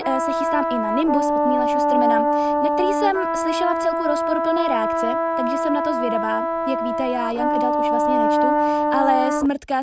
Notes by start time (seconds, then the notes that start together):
0.00 E4
1.05 D4
3.13 E4
7.34 D4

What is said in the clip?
eh, se chystám i na Nimbus od Nila Schustermana, na který jsem slyšela v celku rozporuplné reakce, takže jsem na to zvědavá. Jak víte, já Young Adult už vlastně nečtu, ale Smrtka